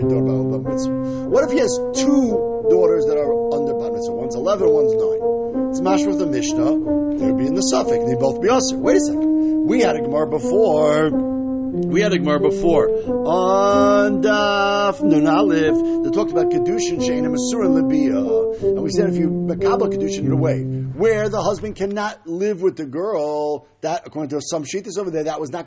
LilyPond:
\new Staff \with { instrumentName = "tuba" } { \time 4/4 \tempo 4 = 92 c4 c'4 b4 c'8 ais8 | a4 ais2 a4 | ais8 c'8 d'4 dis'8 d'8 c'4 | ais4 c'8 d'8 dis'4 ais4 |
b4 c'4 f4 g8 a8 | b4 c'4 cis'4 d'4 | e'4 f'4 b4 c'4 | a8 g8 f4 g4 c4 | }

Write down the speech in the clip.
a daughter by bat mitzvah. What if he has two daughters that are under bat mitzvah? One's eleven, one's nine. It's mashma of the Mishnah. They would be in the suffix. They'd both be usher. Wait a second. We had a Gemara before. We had a Gemara before on Daf Nun Aleph that talked about kedushin she'ena masur and libia, and we said if you makabel kedushin in a way where the husband cannot live with the girl, that according to some shittas over there, that was not